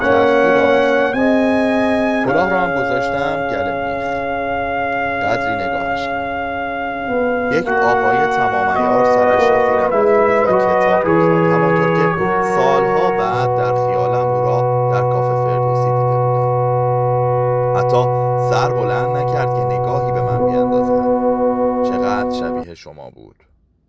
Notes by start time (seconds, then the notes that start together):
0.00 A#3 C#4 C#5 F#5
1.13 C4 G#4 D#5 G#5
2.26 C#4 C#5 F5
7.08 B3
7.64 A#3 F#4 F#5
8.75 B3 B4 D#5
9.36 A#3
9.90 G#3 E4 E5
10.46 F#3 F#4 D#5
11.03 E3 G#4 C#5
12.17 F#3 F#4 A#4
13.30 B2 B4 D#5
20.37 B3